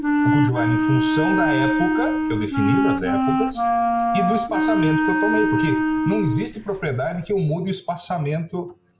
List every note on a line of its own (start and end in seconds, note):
0.00 0.50 D4
0.52 2.49 D#4
2.49 2.99 C#4
3.01 3.51 C4
3.54 4.49 A#3
4.49 6.49 D#4